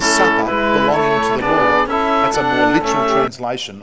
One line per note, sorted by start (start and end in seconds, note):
0.00 0.44 A3
0.00 0.47 C#4
0.00 0.91 E4
0.00 0.44 A4
0.46 0.92 G#3
0.46 1.40 E4
0.46 0.92 B4
0.91 1.39 A3
0.91 1.38 A4
0.91 1.39 C#5
1.40 1.86 B3
1.40 1.87 D4
1.40 1.88 G#4
1.40 1.88 D5
1.86 2.33 C#4
1.86 2.34 E4
1.86 3.04 A4
1.86 2.33 E5
2.33 2.81 D4
2.33 2.80 F#5
2.81 3.28 A3
2.81 3.28 C#4
2.81 3.28 E5
3.04 3.28 G4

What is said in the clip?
supper belonging to the Lord. That's a more literal translation